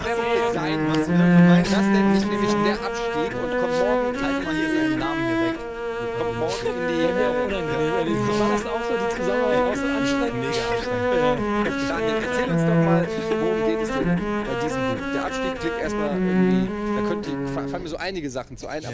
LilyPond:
\new Staff \with { instrumentName = "cello" } { \time 4/4 \tempo 4 = 108 ais4 dis4 f4 g4 | gis4 ais4 b4. cis'8 | dis'4 e'4 ais2 | b4. ais4 gis4 ais8~ |
ais8 b4 cis'4 ais4 b8~ | b8 gis8 cis'8 a8 b8 e4 a8~ | a4 c'16 f16 gis8 ais8 c'8 cis'8 c'8 | ais8 gis8 fis4 gis4 cis4 | }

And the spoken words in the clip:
was- Werbung für Ja, sein Was Buch. wir für mein Das nennt und sich nämlich der Abstieg und kommt morgen Halt mal hier seinen Namen hier weg. Kommt morgen in die Wäre mir äh, auch unangenehm, ehrlich. War das auch so, die Zusammenarbeit auch so anstrengend? Mega anstrengend. Ja, dachte ich. Daniel, mir. erzähl uns doch mal, worum geht es der, bei diesem Buch? Der Abstieg klingt erstmal irgendwie, da könnte fallen mir so einige Sachen zu ein, aber